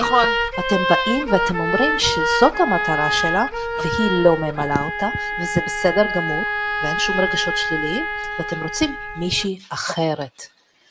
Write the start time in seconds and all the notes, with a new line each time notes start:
0.01 A#4
0.52 C5
1.26 A#4
1.53 A4
2.01 A#4
2.53 G#4
3.52 A#4
4.55 G#4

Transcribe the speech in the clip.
נכון. אתם באים ואתם אומרים שזאת המטרה שלה, והיא לא ממלאה אותה, וזה בסדר גמור, ואין שום רגשות שליליים, ואתם רוצים מישהי אחרת.